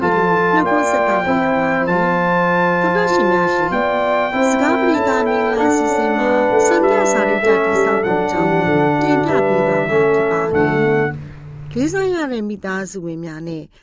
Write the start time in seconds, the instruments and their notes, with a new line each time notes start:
0.00 tuba F3, trombone F4, horn A4, trumpet A5
0.61 tuba A#3, horn D5, trumpet G5
1.24 tuba C4, trombone E4, horn C5
1.86 tuba F3, trombone F4, trumpet A5
3.10 tuba F4
3.70 tuba B3, horn D5, trumpet G5
4.32 tuba C4, trombone E4, horn C5
4.67 horn A#4
4.93 tuba C#4, horn A4, trumpet A5
5.25 trumpet G5
5.57 trombone D4, tuba D4, trumpet F#5
5.88 tuba C#4
6.18 tuba B3, horn B4
6.50 tuba A3
6.80 tuba G3, trumpet E5
7.40 tuba A3, trombone C#4, horn A4
7.73 tuba G3
8.03 tuba F#3, trombone D4, trumpet F#5
8.33 tuba E3, horn G4
8.65 tuba D3, horn A4
8.98 horn F#4
9.27 tuba G3, horn B4, trumpet E5
9.87 tuba A3, trombone C#4, horn A4
10.48 tuba D3, trombone A3, trumpet F#5